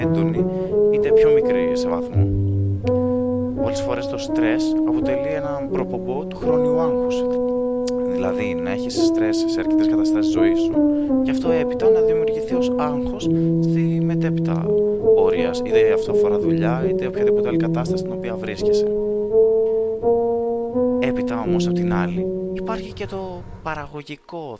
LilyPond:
\new Staff \with { instrumentName = "tuba" } { \time 4/4 \tempo 4 = 84 e8 fis8 gis8 a8 b4 g,4 | b4 cis'4 dis'4 cis'4 | fis4 b2.~ | b8 e'4 dis'4 e'8 d'8 c'8 |
b8 a4 b4 e4.~ | e8 gis8 a8 b8 a8 gis8 e8 fis8 | gis8 e8 fis4 gis4 a4 | ais4 b4 f4 fis4 | }